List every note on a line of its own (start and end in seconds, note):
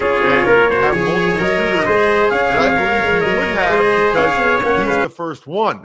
0.00 0.21 C#4
0.00 0.70 F4
0.00 0.46 G#4
0.00 1.36 C#5
0.22 0.45 C4
0.46 0.91 A#3
0.46 0.69 A#4
0.70 0.93 F#4
0.70 0.91 C5
0.91 1.38 F3
0.91 1.38 G#4
0.91 1.84 C#5
1.38 1.84 F#3
1.38 1.84 A#4
1.38 2.29 D#5
1.85 2.31 G#3
1.85 2.77 G#4
1.85 2.31 C5
2.29 2.54 C#4
2.29 3.69 C#5
2.29 3.20 F5
2.57 2.78 C4
2.77 3.01 A#3
2.77 3.67 A#4
3.02 3.24 G#3
3.20 3.68 F#3
3.20 4.12 D#5
3.67 4.14 G#3
3.67 4.60 G#4
3.67 4.16 C5
4.14 4.37 C#4
4.14 4.85 C#5
4.14 4.60 F5
4.37 4.60 B3
4.62 4.85 A#3
4.62 5.05 C#4
4.62 4.87 F#5
4.85 5.05 G#3
4.85 5.05 B4
4.85 5.05 F5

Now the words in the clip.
and have multiple suitors that I believe he would have because he's the first one.